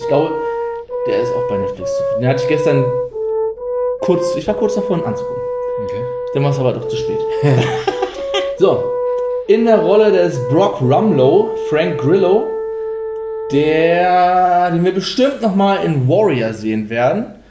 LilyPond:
\new Staff \with { instrumentName = "horn" } { \time 4/4 \tempo 4 = 135 ais'2 b'2 | cis''4 b'2 a'4 | b'4 c''4 b'2~ | b'2.~ b'16 a'8.~ |
a'4.~ a'16 b'8 cis''4 b'8.~ | b'4~ b'16 a'2 b'8.~ | b'16 a'2.~ a'8.~ | a'1 | }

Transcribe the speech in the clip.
Ich glaube, der ist auch bei Netflix zu finden. Den hatte ich gestern kurz, ich war kurz davor, ihn anzugucken. Okay. Dann war es aber doch zu spät. so, in der Rolle des Brock Rumlow, Frank Grillo, der, den wir bestimmt nochmal in Warrior sehen werden